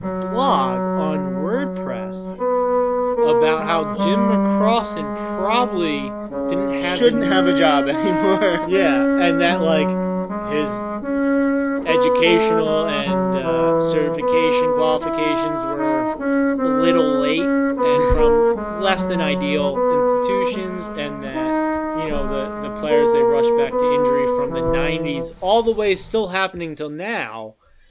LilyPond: \new Staff \with { instrumentName = "bassoon" } { \time 4/4 \tempo 4 = 76 fis2. b4 | ais8 gis8 g4 gis2 | cis4 cis'4 dis'4 cis'4 | fis4 gis4 cis'4 b8 a8 |
gis8 fis8 e4 b4 e'4 | dis'8 cis'8 c'4 cis'8 b8 ais8 gis8 | fis4 b4 gis4 dis'4 | gis4 ais4 b4 e4 | }